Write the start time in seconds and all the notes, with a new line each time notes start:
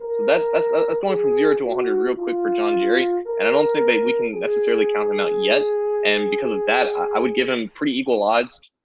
0.00 A#4
1.06 G#4
1.64 F#4
2.16 F4
3.25 A#4
4.32 G#4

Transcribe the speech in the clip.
So that's that's that's going from zero to 100 real quick for John Jerry, and I don't think that we can necessarily count him out yet. And because of that, I, I would give him pretty equal odds,